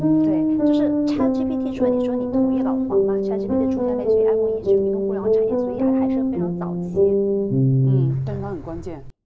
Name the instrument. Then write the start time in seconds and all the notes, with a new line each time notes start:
tuba
0.00 D#4
0.58 D4
1.18 C4
1.78 B3
2.32 C4
2.90 G3
3.49 C4
3.77 B3
4.04 A3
4.65 G3
5.22 A3
5.49 B3
5.78 C4
6.35 F3
6.94 G3
7.50 C3